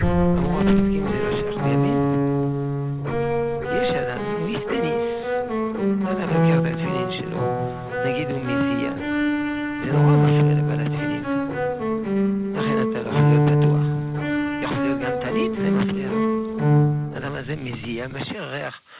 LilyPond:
\new Staff \with { instrumentName = "double bass" } { \time 4/4 \tempo 4 = 112 f4 g4 gis4 cis4~ | cis4.~ cis16 ais4 b4 gis16~ | gis8. ais4 b8 a8 g8 fis8 e16~ | e8. fis4 b,4 b4 cis'16~ |
cis'8. d'4.~ d'16 d4.~ | d8 d'8 cis'8 b8 a8 g4 a8~ | a8 d2 d'4 cis'8 | b8 a8 g4 a4 d4 | }